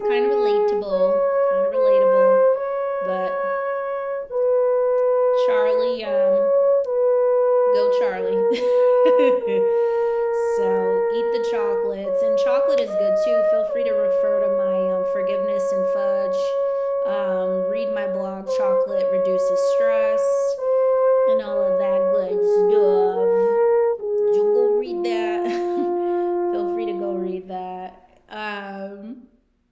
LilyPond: \new Staff \with { instrumentName = "horn" } { \time 4/4 \tempo 4 = 70 gis'4 cis''4 c''4 cis''4~ | cis''4 b'2 cis''4 | b'4. ais'8 b'4 ais'4~ | ais'2 cis''4 dis''4 |
cis''1~ | cis''4. c''8 cis''2 | c''4 cis''4 gis'4 ais'4 | gis'4 f'2. | }